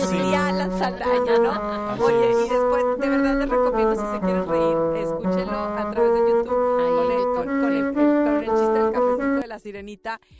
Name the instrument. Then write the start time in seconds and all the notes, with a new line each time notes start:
bassoon
0.00 F#3
1.02 B3
1.26 A#3
1.49 G#3
1.97 A#3
2.47 B3
2.97 C#4
3.48 B3
3.71 A3
3.95 G#3
4.20 F#3
4.45 E3
5.23 F#3
5.45 G#3
5.94 A#3
6.47 B3
7.44 C#4
7.94 D4
8.45 A3
8.92 B3
9.17 C#4